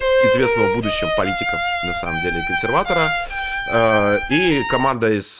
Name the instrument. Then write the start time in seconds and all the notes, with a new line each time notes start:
violin
0.00 C5
0.38 A#4
0.83 D#5
1.23 F5
2.05 G5
2.84 F5
3.29 G5
4.30 G#5
4.50 A#5